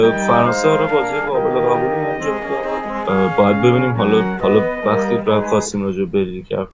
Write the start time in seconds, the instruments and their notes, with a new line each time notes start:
0.00 cello G3, trombone D#4, flute A#4, trumpet G5
0.25 flute D#5
0.44 cello G#3, flute C5, trumpet F5
0.86 cello A#3, trombone D4, flute A#4
1.09 flute G#4
1.32 cello D#3, trombone A#3, flute G4, trumpet D#5
2.18 cello G#3, trombone C4, flute G#4
2.41 cello A#3, trombone C#4
2.62 cello C4, trombone D#4
2.84 cello G#3, trombone C4
3.05 cello C#4, trombone C#4, trumpet F5
3.50 cello C#3
3.95 cello F#3, flute A#4, trumpet F#5
4.37 trombone B3, cello B3, flute F#4, trumpet D#5
4.61 flute B4
4.82 cello G3, trombone A#3, flute A#4
5.25 cello G#3, trombone D#4, flute G#4, trumpet B4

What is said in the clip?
فرانسه رو بازی قابل قبولی انجام داد. باید ببینیم حالا حالا وقتی را خواستیم راجع بلژیک حرف